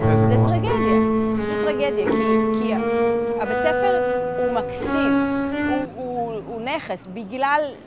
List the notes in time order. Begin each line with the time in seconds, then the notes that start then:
0.00 A2
0.70 A3
1.38 G#3
2.10 A3
2.77 A#3
3.44 B3
4.85 C#4
5.52 D4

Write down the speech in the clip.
איזה זה נורא. טרגדיה. זה פשוט טרגדיה, כי, כי הבית ספר הוא מקסים, הוא, הוא, הוא נכס, בגלל